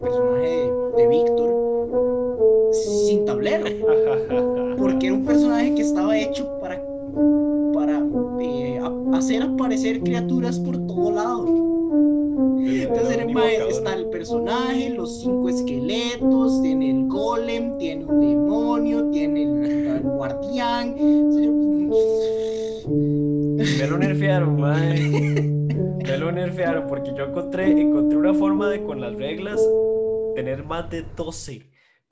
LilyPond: \new Staff \with { instrumentName = "tuba" } { \time 4/4 \tempo 4 = 63 b4 ais4 b8 a8 gis4 | a8 b8 c'8 d'4 cis'4 d'8~ | d'8 b4 c'4 f4 f'8 | e'8 d'8 c'8 ais8 a4 ais4 |
b4 c'4 cis'4 d'4~ | d'4 cis'4 d'4 a4 | d2. fis4 | cis'4 d'4 gis4 a4 | }